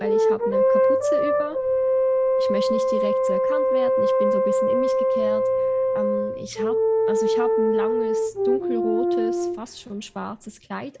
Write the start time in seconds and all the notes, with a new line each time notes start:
0.00 A4
0.39 A#4
0.51 C5
1.00 D5
1.53 C5
6.55 A4
8.34 G4
8.59 F4